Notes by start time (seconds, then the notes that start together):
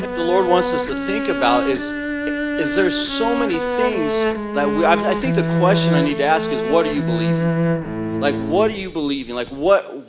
0.00 B3
0.89 C#4
1.76 D4
3.07 C#4
3.51 B3
3.92 A3
4.35 G#3
5.24 E3
6.09 A3
6.96 E3
7.84 A2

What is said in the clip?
like the Lord wants us to think about is is there so many things that we I think the question I need to ask is what are you believing? Like what are you believing? Like what